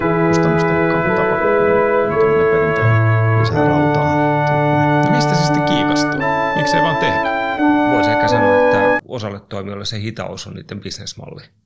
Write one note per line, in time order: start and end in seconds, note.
0.00 1.03 E3
0.00 3.52 E4
0.00 1.06 G#4
0.00 2.10 B4
1.03 1.38 F#3
1.03 1.39 A4
1.39 2.12 G#3
1.39 2.09 B4
2.09 2.80 A3
2.09 8.27 A4
2.09 3.51 C#5
2.80 3.51 A2
3.52 5.46 D3
3.52 6.17 D4
3.52 6.20 F#5
5.46 6.16 D4
6.16 7.56 C#4
6.16 6.54 E4
6.16 7.24 A5
6.54 6.89 D4
6.89 7.59 E4
7.24 7.58 G5
7.56 8.27 D4
7.56 8.99 D4
7.56 8.29 F#5
8.28 8.98 B3
8.28 8.99 B4
8.28 8.99 G#5